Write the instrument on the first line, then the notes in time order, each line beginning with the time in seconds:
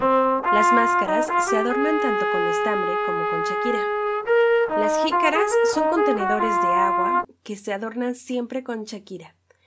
trombone
0.00 C4
0.44 F4
1.06 D#4
1.28 F4
1.47 G4
1.69 G#4
4.26 A#4
4.68 D#4
5.11 F4
5.34 G#4
5.51 A#4
5.75 D#4
5.96 G#4
6.19 F#4
6.39 F4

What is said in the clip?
Las máscaras se adornan tanto con estambre como con Shakira. Las jícaras son contenedores de agua que se adornan siempre con Shakira,